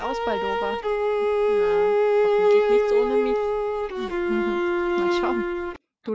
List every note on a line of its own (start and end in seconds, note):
0.00 0.82 A#4
0.82 3.89 G#4
3.89 4.09 F#4
4.09 5.74 F4